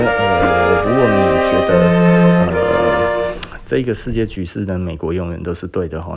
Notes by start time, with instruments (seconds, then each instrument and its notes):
0.00 cello A#3 A#4, saxophone D5, clarinet F5
0.45 cello G#4
0.83 cello C4 G4, clarinet D#5
1.67 cello F3 A4, saxophone C5
2.49 cello A#3 F4, saxophone A#4, clarinet D5